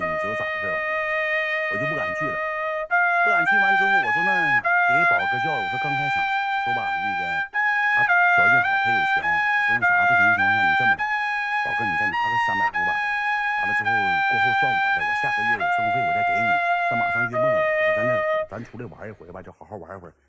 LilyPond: \new Staff \with { instrumentName = "trumpet" } { \time 4/4 \tempo 4 = 104 dis''1~ | dis''4 f''4 g''4 gis''4 | f''4 g''2.~ | g''4 gis''4 f''4 g''4 |
gis''4 f''4 g''4 gis''4~ | gis''4 ais''4 gis''2 | g''2 gis''4 f''4~ | f''2 dis''2 | }